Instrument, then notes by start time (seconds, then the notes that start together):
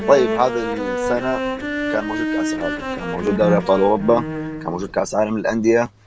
cello
0.00 A3
0.40 A#3
0.77 B3
1.19 C4
1.60 D4
1.99 D#4
2.61 D4
2.80 C4
2.99 A#3
3.20 G#3
3.41 F3
3.61 A#3
3.99 D#3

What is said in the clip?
طيب هذه السنة كان موجود كأس عالم كان موجود دوري أبطال أوروبا كان موجود كأس عالم للأندية